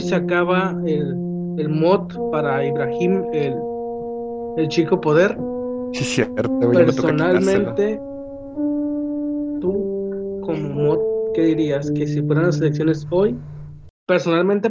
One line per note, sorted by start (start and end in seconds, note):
0.00 2.14 F3
2.15 5.36 A#3
5.38 6.43 B3
6.43 7.50 C4
7.53 8.54 C#4
8.54 9.61 D4
9.66 10.73 G3
10.74 11.80 A3
11.80 12.87 D3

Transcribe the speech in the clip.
se acaba el, el mod para Ibrahim, el, el chico poder. Sí, cierto. Personalmente, tú como mod, ¿qué dirías? Que si fueran las elecciones hoy, personalmente